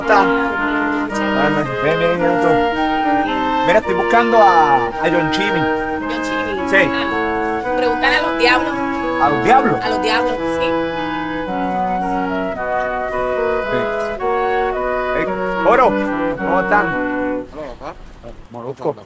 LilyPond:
<<
  \new Staff \with { instrumentName = "flute" } { \time 4/4 \tempo 4 = 110 ais'2 dis''2 | f''4 g''4 a''4 ais''4~ | ais''4 g''2 gis''4~ | gis''4 fis''2 gis''4~ |
gis''4 fis''2 gis''4~ | gis''4 fis''4. e''8 dis''4~ | dis''4 e''4 fis''4 dis''4 | cis''4 b'4 ais'4 b'4 | }
  \new Staff \with { instrumentName = "oboe" } { \time 4/4 f'2 ais'4 c''4 | ais'2 c''4 d''4~ | d''4 ais'2 c''4 | cis''2 b'2 |
cis''2 b'2~ | b'2 ais'4 fis'4 | b'2 cis''4 b'4 | ais'4 b'8 g'8 fis'2 | }
  \new Staff \with { instrumentName = "clarinet" } { \time 4/4 cis'4 d'4 dis'4 gis'4 | d'4 dis'2 f'4~ | f'4 dis'2. | e'2 dis'4 e'4~ |
e'2 dis'4 e'4 | dis'4 cis'8 b8 cis'4 b4 | fis'4 gis'4 fis'2~ | fis'8 e'8 d'4 cis'8 d'16 e'16 d'4 | }
  \new Staff \with { instrumentName = "bassoon" } { \time 4/4 ais4 gis4 g4 gis4 | ais4 dis'8 d'8 c'4 ais4~ | ais4 dis'4 dis4 gis4 | cis'4 a4 b4 e'8 dis'8 |
cis'8 b8 a4 b4 e4~ | e4 fis2 b,4 | b8 ais8 gis4 ais4 b4 | fis4 g8 e8 fis4 b,4 | }
>>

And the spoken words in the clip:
estás? Buenas noches. Buenas noches. Bien, bien, bien, tú. Todo bien. Mira, estoy buscando a, a John Chimmy. John Chimmy. Sí. Ah, pregúntale a los diablos. ¿A los diablos? A los diablos, ¿sí? Sí. Hey, Coro, ¿cómo están? Hola, papá. Molusco.